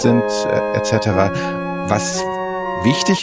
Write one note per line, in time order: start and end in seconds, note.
0.00 1.05 G#3
0.00 1.05 C5
0.00 2.13 G#5
0.06 1.08 D#4
1.08 2.14 F3
1.08 2.12 C#4
1.08 3.19 C#5
2.12 3.19 F#3
2.12 2.63 F#4
2.12 3.19 A#5
2.63 3.16 F4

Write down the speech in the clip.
sind äh, etc. Was Wichtig